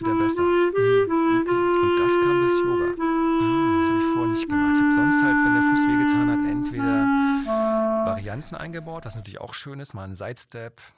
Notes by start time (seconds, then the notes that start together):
0.00 E4
0.34 F4
0.72 G4
1.07 E4
1.45 F4
2.97 E4
4.46 D4
6.74 C#4
7.44 A3